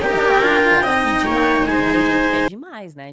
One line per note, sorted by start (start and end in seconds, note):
0.00 0.41 D#4
0.00 0.42 G4
0.00 0.82 A#4
0.00 1.66 G5
0.41 0.81 D4
0.41 0.84 F4
0.81 1.22 C4
0.81 2.48 D#4
0.81 1.23 D#5
1.24 1.67 A#3
1.24 1.66 C#5
1.66 2.48 G#3
1.66 2.48 C5
1.66 2.48 G#5